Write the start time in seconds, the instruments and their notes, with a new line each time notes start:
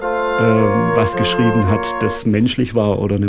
0.00 bassoon A3, trombone F4, horn C5, oboe F5
0.56 bassoon A#3, oboe C#5
0.81 horn A#4
1.11 bassoon F3, horn A4, oboe C5
1.65 bassoon A#3, horn A#4, oboe C#5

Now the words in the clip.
äh, was geschrieben hat, das menschlich war oder eine